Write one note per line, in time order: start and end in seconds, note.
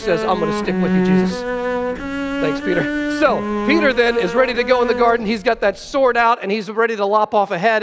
0.00 0.31 A3
0.31 0.64 G#3
0.68 1.29 F#3
1.29 1.94 B3
1.99 2.60 C#4
2.60 3.25 D4
3.28 3.90 G#3
3.90 4.55 A#3
4.56 5.21 B3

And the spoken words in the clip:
says. I'm going to stick with you, Jesus. Thanks, Peter. So, Peter then is ready to go in the garden. He's got that sword out and he's ready to lop off a head.